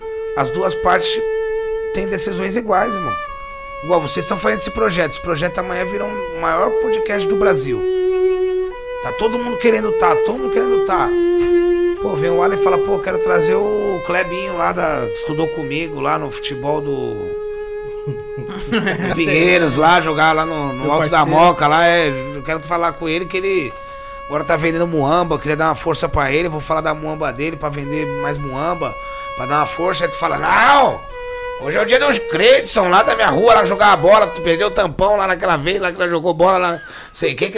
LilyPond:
\new Staff \with { instrumentName = "viola" } { \time 4/4 \tempo 4 = 55 a'2~ a'8 d''8 cis''4~ | cis''4 b'4 a'8 g'8 fis'4 | b'4 a'8 g'8 f'4 g'4 | a'8 c''4 ais'4 gis'4.~ |
gis'4. cis''2 c''8~ | c''8 cis''2.~ cis''8~ | cis''4. b'8 cis''2~ | cis''8 b'8 ais'4 cis''8 ais'8 b'4 | }